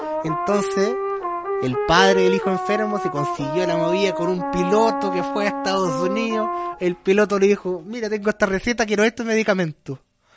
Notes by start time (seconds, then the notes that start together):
0.00 D#4
0.27 F4
0.50 G4
1.21 F4
1.44 G4
1.72 G#4
1.95 A#4
2.42 F#4
3.15 F4
3.40 D#4
4.36 C#4
5.81 C4
6.29 F4